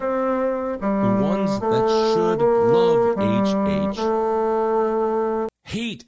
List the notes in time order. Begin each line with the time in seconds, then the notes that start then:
0.00 C4
0.81 G3
1.60 A3
2.37 A#3
3.15 G3
3.96 A3